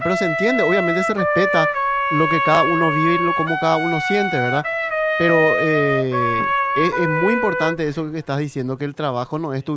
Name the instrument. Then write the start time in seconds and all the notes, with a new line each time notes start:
trumpet
0.00 E5
1.16 D5
1.74 C#5
3.46 F#5
4.64 E5
4.90 D#5
6.11 C#5
6.91 B4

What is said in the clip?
Pero se entiende, obviamente se respeta lo que cada uno vive y lo como cada uno siente, ¿verdad? Pero eh, es, muy importante eso que estás diciendo, que el trabajo no es tu